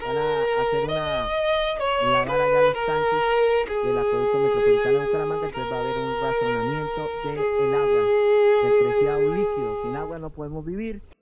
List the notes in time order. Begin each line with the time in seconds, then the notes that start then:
0.00 A#4
0.88 D#5
1.79 C#5
2.28 B4
2.74 A#4
3.67 G#4
5.52 A#4
7.35 G#4